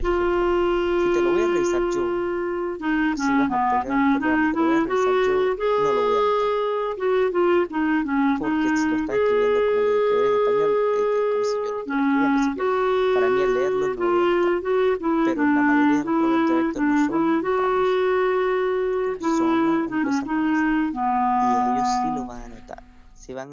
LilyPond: \new Staff \with { instrumentName = "clarinet" } { \time 4/4 \tempo 4 = 86 f'1 | dis'8 cis'8 b8 cis'8 dis'8 e'8 fis'4 | gis'2 fis'8 f'8 dis'8 cis'8 | dis'4 gis'2.~ |
gis'4 cis'4 fis'2 | f'4 fis'8 e'8 d'4 e'4 | d'8 e'8 fis'2~ fis'8 e'8~ | e'8 dis'16 cis'16 dis'4 b2 | }